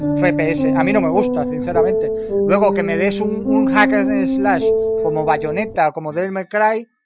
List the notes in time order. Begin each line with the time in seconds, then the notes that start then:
0.00 D4
0.57 C4
1.13 B3
1.73 A3
2.29 G3
3.44 C4
4.59 A3